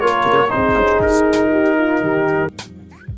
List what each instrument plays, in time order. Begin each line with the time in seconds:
0.00 tuba A#3, trombone F4, horn A#4, trumpet C#5
0.48 tuba C4, trombone D#4, horn G#4, trumpet C5
0.76 tuba C#4
1.01 tuba D#4, trumpet A#4
1.51 horn G4
1.78 horn F4
2.01 tuba D#3, horn G4